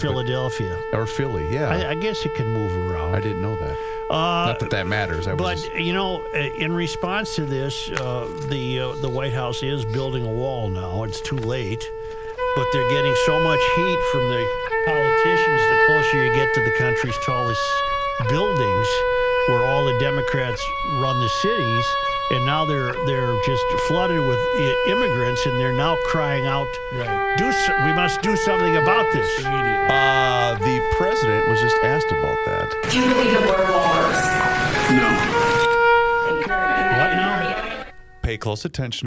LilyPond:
\new Staff \with { instrumentName = "oboe" } { \time 4/4 \tempo 4 = 51 a'1~ | a'1~ | a'2~ a'8 b'4.~ | b'8 a'2 cis''4 b'8~ |
b'4. cis''2 b'8~ | b'2. g'4 | a'4 g'4 a'2 | b'8 cis''8 fis'8 gis'8 ais'4 fis'4 | }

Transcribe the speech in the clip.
Philadelphia. or Philly. Yeah, I, I guess it can move around. I didn't know that. Uh, not that that matters. I was But just- you know, uh, in response to this, uh, the uh, the White House is building a wall now. It's too late, but they're getting so much heat from the politicians. The closer you get to the country's tallest buildings, where all the Democrats run the cities, and now they're they're just flooded with immigrants, and they're now crying out, Right. Do so, we must do something about this. immediately. uh, the president was just asked about that. Do you believe the border wall works? no. Okay. What now? Pay close attention